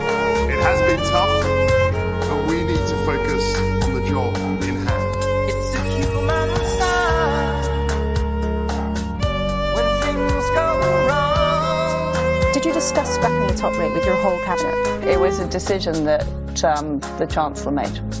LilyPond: \new Staff \with { instrumentName = "violin" } { \time 4/4 \tempo 4 = 124 ais'4 c''4 d''4 c''4 | ais'1~ | ais'2 c''2 | ais'1~ |
ais'2. d''4~ | d''4 b'4 c''4 d''4 | c''2. b'4 | c''2 b'4 g'4 | }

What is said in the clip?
It has been tough, but we need to focus on the job in hand. It's a human sign when things go wrong. Did you discuss scrapping the top rate with your whole cabinet? It was a decision that um, the Chancellor made.